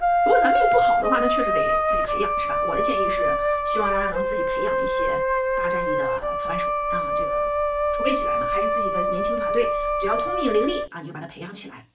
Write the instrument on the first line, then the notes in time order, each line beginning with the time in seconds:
flute
0.00 F5
1.03 D#5
2.06 D5
4.13 C5
6.21 D5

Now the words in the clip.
如果咱命不好的话，那确实得自己培养是吧？我的建议是，希望大家能自己培养一些大战役的操盘手啊，这个储备起来嘛，还是自己的年轻团队，只要聪明伶俐啊，你就把它培养起来。